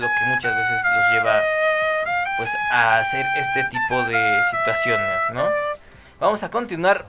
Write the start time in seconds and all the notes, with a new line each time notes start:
0.00 G#5
0.43 F#5
0.83 F5
1.24 D#5
2.05 F5
2.26 G5
2.45 G#5
2.88 G5
3.73 A5
3.90 G5
4.12 F5
4.52 E5
5.37 D5